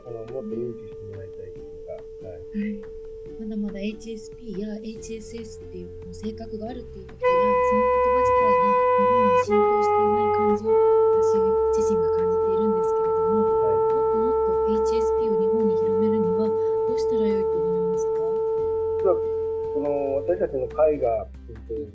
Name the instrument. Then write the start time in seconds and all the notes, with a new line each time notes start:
saxophone
0.00 A4
7.21 B4
9.46 G#4
10.59 A4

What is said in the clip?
あのもっと認知してもらいたいというか、はい。はい まだまだ HSP や HSS っていう性格があるっていうことやその言葉自体が日本に浸透していない感じを 私 自身が感じているんですけれども、はい、もっともっと HSP を日本に広めるには どうしたらよいと思いますか？この私たちの会が、えっと